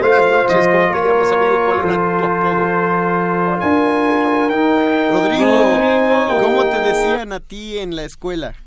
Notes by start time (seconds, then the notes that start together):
0.00 A3 F4 C5 F5
0.48 F3 D#5
0.89 A#3 A#4 C#5
1.79 F3 A4 C5
3.60 D4 A#4 G#5
4.49 D#4 G5
5.37 C4 C5 G#5
6.28 A#3 G4 G5
6.73 G#4